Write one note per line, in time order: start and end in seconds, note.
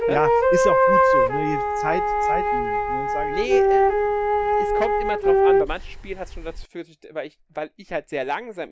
0.00 0.41 A#4
0.41 1.28 C5
1.28 3.46 G#4
3.47 3.89 G4
3.89 5.19 G#4
5.22 5.66 G4